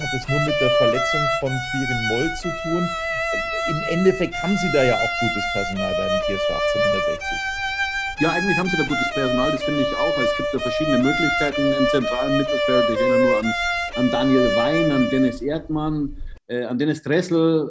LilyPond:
\new Staff \with { instrumentName = "violin" } { \time 4/4 \tempo 4 = 125 fis''8 e''8 d''4 e''4 fis''4~ | fis''4 e''2.~ | e''4 f''2. | dis''4 d''2 g''4~ |
g''4 gis''4 g''8 f''8 dis''4 | d''2 dis''4 f''4 | d''4 dis''4 d''4 c''4 | f''4 d''2. | }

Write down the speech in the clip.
Hat das nur mit der Verletzung von Quirin Moll zu tun? Im Endeffekt haben Sie da ja auch gutes Personal beim TSV 1860. Ja, eigentlich haben sie da gutes Personal, das finde ich auch. Es gibt da verschiedene Möglichkeiten im zentralen Mittelfeld. Ich erinnere nur an, an Daniel Wein, an Dennis Erdmann, äh, an Dennis Dressel.